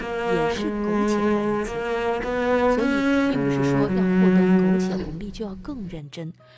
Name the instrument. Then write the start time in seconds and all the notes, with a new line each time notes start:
cello
0.00 A#3
0.56 G#3
1.66 A#3
2.23 B3
2.79 C#4
3.33 C#3
3.88 F#3